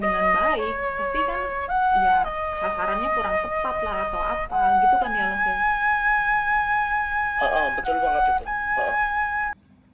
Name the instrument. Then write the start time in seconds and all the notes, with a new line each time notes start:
flute
0.01 D#5
0.57 C#5
1.68 F#5
2.24 D#5
4.48 F#5
5.03 G#5
7.83 F#5
8.45 G#5